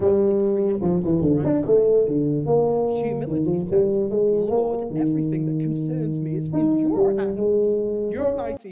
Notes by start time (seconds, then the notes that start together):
0.00 G3
0.81 F3
1.04 E3
1.21 D3
1.43 D4
1.66 A3
2.07 D3
2.45 A#3
3.26 D#3
3.45 F3
3.70 G3
4.09 G#3
4.50 A#3
4.90 D#3
6.52 D#4
6.95 G3
7.36 G#3
8.18 C#4